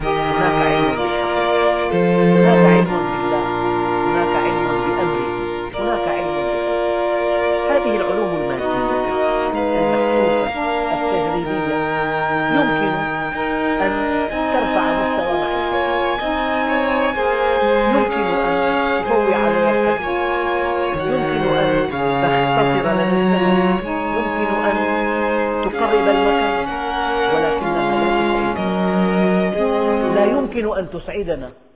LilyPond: <<
  \new Staff \with { instrumentName = "violin" } { \time 4/4 \tempo 4 = 63 dis''4 d''4 c''4 ais'4~ | ais'2 d''2~ | d''4 dis''4 f''2 | g''2. gis''4~ |
gis''2. f''4 | gis''2 fis''4 f''4 | ais''4 gis''2 f''4 | fis''4 f''4 dis''2 | }
  \new Staff \with { instrumentName = "violin" } { \time 4/4 ais'2 a'4 f'4~ | f'2 ais'2~ | ais'4 fis'4 b'4 ais'4~ | ais'2 dis''2~ |
dis''8 cis''8 dis''8 cis''8 c''4 cis''4 | c''4 cis''4. c''8 cis''4~ | cis''2 c''4 gis'4 | ais'4 f'4 ais'4 gis'8 fis'8 | }
  \new Staff \with { instrumentName = "saxophone" } { \time 4/4 g'4 f'4. dis'8 d'4~ | d'2 f'2~ | f'4 dis'2 d'4 | dis'2 ais'4 dis'4 |
f'4 dis'4 gis'2~ | gis'4 f'4 fis'4 gis'4 | fis'8 f'8 dis'2 cis'4~ | cis'2. c'4 | }
  \new Staff \with { instrumentName = "cello" } { \time 4/4 dis4 ais4 f4 ais,4~ | ais,2 ais2~ | ais4 b8 ais8 gis4 ais4 | dis2 dis'8 d'8 c'4 |
ais4 c'4 ais8 gis8 cis'4 | gis4 ais4 dis4 cis4 | fis4 gis2 cis'4 | ais4 gis4 fis4 gis4 | }
>>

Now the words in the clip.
هناك علم بالحقيقة. هناك علم بالله. هناك علم بأمره. هناك علم بخلقه. هذه العلوم المادية المحسوسة التجريبية يمكن أن ترفع مستوى معيشتنا. يمكن أن تطوع لنا الحديد. يمكن أن تختصر لنا الزمن. يمكن أن تقرب المكان ولكنها لا تسعدنا. لا يمكن أن تسعدنا